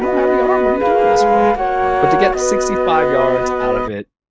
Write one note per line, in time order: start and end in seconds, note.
0.00 0.79 B3
0.00 0.77 F#4
0.00 1.56 B4
0.00 0.79 D#5
0.77 1.19 A#3
0.77 1.55 G#4
0.77 1.56 F5
1.19 1.55 G#3
1.55 2.33 A#3
1.55 3.88 F#4
1.55 2.36 C#5
1.55 2.33 F#5
2.33 3.88 B3
2.33 3.88 B4
2.33 3.88 D#5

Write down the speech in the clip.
don't have the arm. What are you doing this for?" Mm-hmm. But to get 65 yards out of it